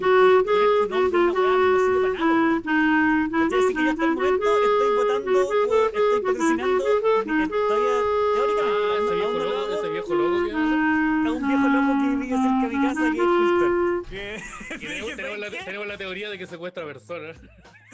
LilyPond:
\new Staff \with { instrumentName = "clarinet" } { \time 4/4 \tempo 4 = 137 fis'4 gis'4 fis'8 f'8 fis'4~ | fis'4 e'4 dis'4. e'8 | fis'8 dis'8 e'8 fis'8 gis'2 | fis'8 gis'8 a'8 gis'8. fis'16 e'8 fis'8 gis'8 |
a'8 dis'8 gis'2.~ | gis'2. f'4 | dis'2 cis'2 | c'4 cis'8 dis'8 f'2 | }